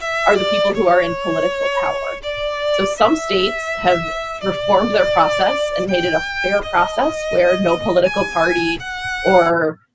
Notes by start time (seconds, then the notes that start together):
0.00 E5
0.36 D5
0.74 C#5
2.23 D5
2.96 E5
4.40 D5
5.88 G5
6.62 D#5
8.03 G#5
8.79 F#5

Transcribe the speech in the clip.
are the people who are in political power. So some states have reformed their process and made it a fair process where no political party or